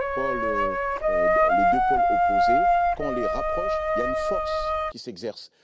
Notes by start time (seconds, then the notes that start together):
0.00 C#5
1.01 D#5
1.48 F5
1.73 F#5
1.96 F5
2.98 D#5